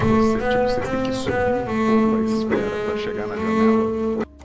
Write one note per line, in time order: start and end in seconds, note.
0.00 0.40 A3
0.40 0.82 B3
0.85 1.27 C4
1.29 1.67 B3
1.67 2.51 A3
2.54 3.38 G#3
3.38 4.22 A3